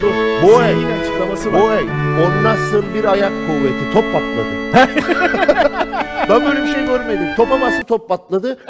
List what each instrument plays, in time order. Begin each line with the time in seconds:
0.00 double bass A3, cello E4, violin A4, oboe C#5
0.46 double bass E3, violin G#4, oboe B4
0.93 double bass G#3, violin B4
1.41 double bass A3, violin A4, oboe C#5
1.86 double bass D3, cello F#4, oboe D5
2.79 double bass A3, cello C#4, oboe E5
5.96 cello D4, double bass D4, oboe F#5
7.14 oboe G5
7.35 double bass C#4, cello E4, oboe A5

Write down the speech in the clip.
dur. Boey. Zihin açıklaması var. Boey. O nasıl bir ayak kuvveti? Top patladı. ben böyle bir şey görmedim. Topa bastı top patladı.